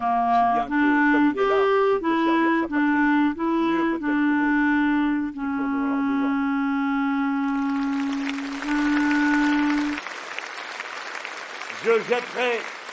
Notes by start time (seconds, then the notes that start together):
0.00 A#3
0.67 D4
1.34 G4
2.00 E4
2.68 D4
3.35 E4
3.99 D4
5.33 C#4
8.63 D4